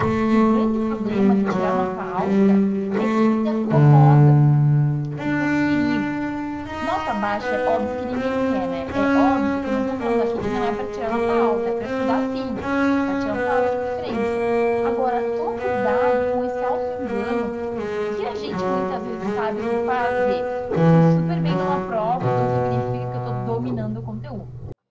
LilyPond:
\new Staff \with { instrumentName = "double bass" } { \time 4/4 \tempo 4 = 81 a4. g8 fis4 g4 | a4 d2 d'4~ | d'4 dis'4 b4 c'4 | cis'4 c'8 ais8 gis4 ais4 |
c'4 cis'4 b4 ais4~ | ais4 b2 ais4 | gis4 fis4 gis8 ais8 b4 | e4 fis4 b,2 | }